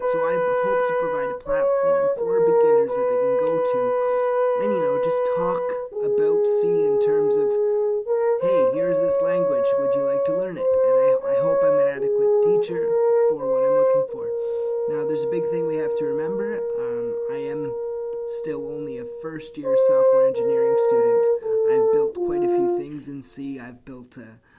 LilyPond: \new Staff \with { instrumentName = "horn" } { \time 4/4 \tempo 4 = 84 b'2 cis''4 ais'4 | b'1~ | b'16 gis'2. ais'8 c''16~ | c''16 cis''2~ cis''8 c''4 cis''16~ |
cis''8. gis'4 ais'4 c''4 ais'16~ | ais'1~ | ais'2.~ ais'8 c''8~ | c''8 ais'4. a'4 f'4 | }